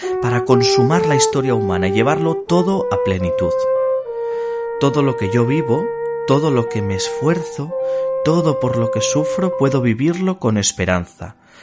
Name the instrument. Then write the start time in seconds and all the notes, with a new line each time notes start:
horn
0.02 F#4
0.47 G4
0.89 A4
1.32 G4
2.47 A4
2.72 B4
3.17 C5
4.05 A#4
7.68 C5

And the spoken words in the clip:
para consumar la historia humana y llevarlo todo a plenitud. Todo lo que yo vivo, todo lo que me esfuerzo, todo por lo que sufro puedo vivirlo con esperanza,